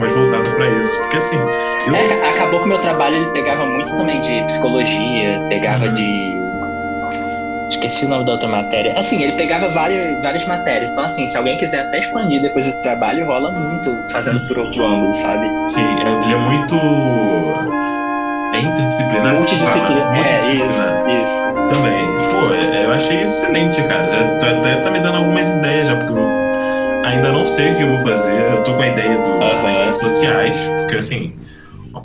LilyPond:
<<
  \new Staff \with { instrumentName = "trumpet" } { \time 4/4 \tempo 4 = 62 d''4. dis''8 f''4 d''4 | g''2 f''2~ | f''1~ | f''2.~ f''16 g''8.~ |
g''16 gis''4 g''4 gis''4 g''8.~ | g''4~ g''16 gis''8 g''8 f''4 g''8.~ | g''2. gis''4 | g''4 f''2 g''4 | }
  \new Staff \with { instrumentName = "horn" } { \time 4/4 ais'2 c''4 ais'4~ | ais'1~ | ais'1~ | ais'1~ |
ais'2.~ ais'8. c''16~ | c''16 d''4 c''4. ais'4~ ais'16~ | ais'2. c''4 | g'4 c''4 ais'2 | }
  \new Staff \with { instrumentName = "trombone" } { \time 4/4 g'4 f'2. | dis'2 d'2~ | d'1~ | d'2.~ d'16 dis'8.~ |
dis'16 f'4 dis'4 f'4 dis'8.~ | dis'16 d'4 dis'4 f'4 dis'8.~ | dis'1~ | dis'2 d'4 ais4 | }
  \new Staff \with { instrumentName = "tuba" } { \time 4/4 g8 a8 ais4 a4 ais4 | dis2 ais2~ | ais1~ | ais2.~ ais16 dis'8.~ |
dis'16 d'4 dis'4 d'4 dis'8.~ | dis'16 b4 c'4 d'4 dis'8.~ | dis'16 dis4 dis'8. d'4 c'4 | ais4 gis4 ais4 dis4 | }
>>